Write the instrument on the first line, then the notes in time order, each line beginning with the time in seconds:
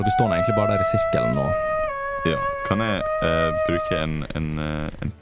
flute
0.00 F#5
0.25 E5
1.34 D#5
1.87 C#5
2.97 D#5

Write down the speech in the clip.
dere står egentlig bare der i sirkelen nå. ja. Kan jeg uh, bruke en, en, en